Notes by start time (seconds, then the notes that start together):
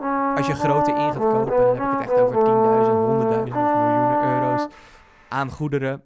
0.00 C#4
0.57 D4
1.17 A3
1.48 B3
1.76 C#4
2.05 B3
2.31 A3
3.53 D4